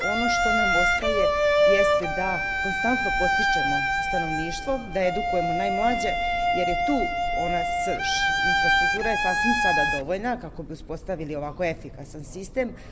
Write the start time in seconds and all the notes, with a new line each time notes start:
0.00 F5
1.02 D5
2.03 G5
5.01 F5
7.98 G5
9.00 G#5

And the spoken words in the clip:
Ono što nam ostaje jeste da konstantno postičemo stanovništvo, da edukujemo najmlađe, jer je tu ona srž. Infrastruktura je sasvim sada dovoljna kako bi uspostavili ovako efikasan sistem,